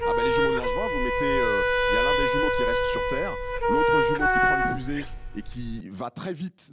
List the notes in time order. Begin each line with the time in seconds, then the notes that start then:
0.00 A#4
0.62 B4
3.61 A#4
4.19 F#4